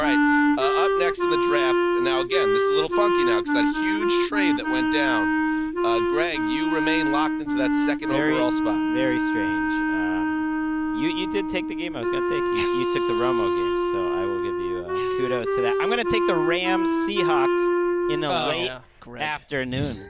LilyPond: \new Staff \with { instrumentName = "clarinet" } { \time 4/4 \tempo 4 = 105 d'4 g'4 f'2 | g'4 f'4 d'8 dis'8 f'8 d'8 | dis'2 f'4 dis'4~ | dis'4 d'4 dis'2~ |
dis'1~ | dis'4 f'2.~ | f'2 fis'4 g'4 | f'4 e'4 f'2 | }